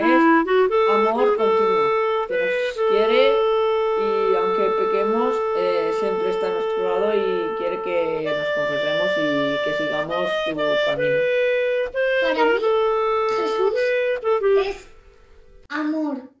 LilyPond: \new Staff \with { instrumentName = "clarinet" } { \time 4/4 \tempo 4 = 131 e'4 fis'8 a'4 gis'8 a'4~ | a'4 b'4 a'2~ | a'1~ | a'1~ |
a'2 d''2~ | d''2 dis''4 d''4 | b'2 c''4 ais'8 a'8~ | a'2 b'4 a'8 g'8 | }